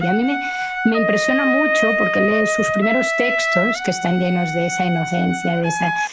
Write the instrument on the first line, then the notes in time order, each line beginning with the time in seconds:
trumpet
0.00 F#5
0.94 D#5
2.81 E5
3.75 F#5
5.63 G#5